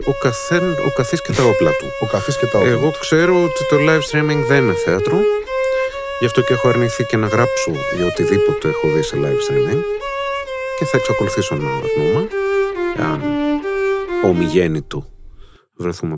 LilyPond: \new Staff \with { instrumentName = "violin" } { \time 4/4 \tempo 4 = 132 cis''2. c''4 | cis''2. c''4~ | c''4 ais'2 gis'4 | c''4 cis''2. |
c''4 cis''8 dis''8 gis'4 ais'4 | gis'2 cis''4 c''4~ | c''4. ais'8 a'4 g'4 | f'8 dis'8 d'4 g'4 f'8 dis'8 | }